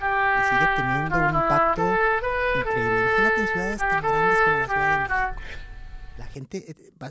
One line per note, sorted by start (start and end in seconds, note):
0.00 1.10 G4
1.10 1.32 F4
1.32 1.76 E4
1.77 2.22 A4
2.22 2.64 B4
2.64 3.76 A4
3.79 4.01 G4
4.02 4.68 A4
4.68 5.09 G4
5.09 5.31 F#4